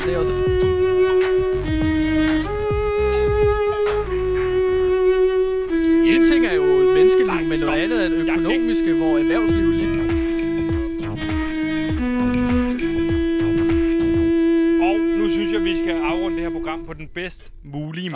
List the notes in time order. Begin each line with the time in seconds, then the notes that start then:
0.00 F#4
1.64 D#4
2.44 G#4
4.06 F#4
5.69 E4
6.48 F#4
7.31 E4
11.16 D#4
11.98 B3
12.80 E4